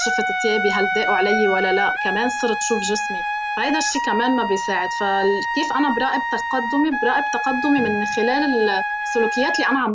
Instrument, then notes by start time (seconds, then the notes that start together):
trumpet
0.00 F#5
1.96 G#5
3.93 A#5
6.90 G#5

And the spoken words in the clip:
شفت ثيابي هل ضاقوا علي ولا لا كمان صرت شوف جسمي. فهذا الشيء كمان ما بيساعد. فكيف أنا براقب تقدمي؟ براقب تقدمي من خلال السلوكيات اللي أنا عم